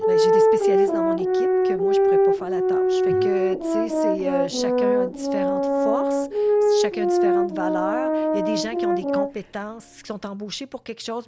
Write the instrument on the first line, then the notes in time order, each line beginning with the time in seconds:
horn
0.00 A4
0.60 G4
0.88 E4
1.18 F#4
1.78 G4
2.38 F#4
3.59 E4
3.88 D#4
4.18 C#4
4.51 B3
5.12 C#4
6.31 G#4
6.91 F4
7.49 D#4
8.71 F4
9.01 C#4